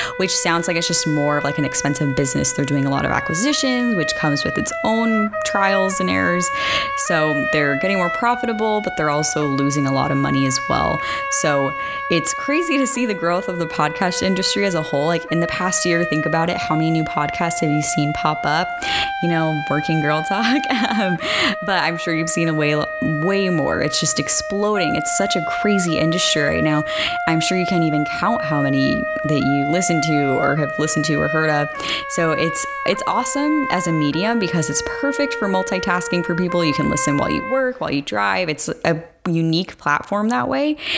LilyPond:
\new Staff \with { instrumentName = "trumpet" } { \time 4/4 \tempo 4 = 51 b'2~ b'8 cis''8 dis''4 | e''8 dis''8 cis''4 dis''8 e''8 fis''4 | cis''2. b'4~ | b'4 dis''4 f''2 |
g''2 dis''2~ | dis''4 f''4 dis''4 f''4 | dis''4 f''4 dis''4 cis''4 | c''4 ais'2 c''4 | }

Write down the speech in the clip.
which sounds like it's just more of like an expensive business. They're doing a lot of acquisitions, which comes with its own trials and errors. So they're getting more profitable, but they're also losing a lot of money as well. So it's crazy to see the growth of the podcast industry as a whole. Like in the past year, think about it. How many new podcasts have you seen pop up? You know, Working Girl Talk. um, but I'm sure you've seen a way, way more. It's just exploding. It's such a crazy industry right now. I'm sure you can't even count how many that you listen to or have listened to or heard of. So it's it's awesome as a medium because it's perfect for multitasking for people. You can listen while you work, while you drive. It's a unique platform that way.